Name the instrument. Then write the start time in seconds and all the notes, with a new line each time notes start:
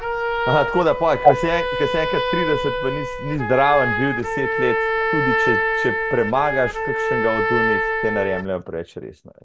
oboe
0.00 A#4
0.85 B4
3.38 G#4
4.23 A4
6.33 G#4
6.73 A4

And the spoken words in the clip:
Aha, tako da, ko se je enkrat 30, pa ni, ni zdraven, bil 10 let, tudi če, če premagaš kakšnega od njih, te naremljajo preveč resno.